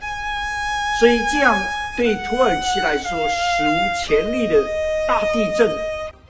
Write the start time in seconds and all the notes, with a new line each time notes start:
0.00 G#5
2.04 F#5
3.03 F5
4.08 D#5